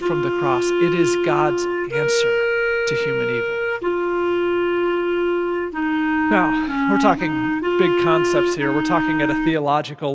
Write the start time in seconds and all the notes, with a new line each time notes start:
0.00 F4
1.90 A#4
3.81 F4
5.72 D#4
6.67 C#4
7.16 D#4
7.61 F4
8.57 D#4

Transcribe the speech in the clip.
from the cross, it is God's answer to human evil. Now, we're talking big concepts here. We're talking at a theological